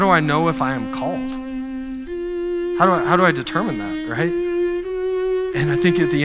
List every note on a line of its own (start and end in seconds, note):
0.00 2.07 C4
2.07 3.45 F4
3.45 4.14 D#4
4.15 4.83 F4
4.83 5.52 F#4
5.52 6.20 F4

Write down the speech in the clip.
do I know if I am called? How do I, how do I determine that, right? And I think at the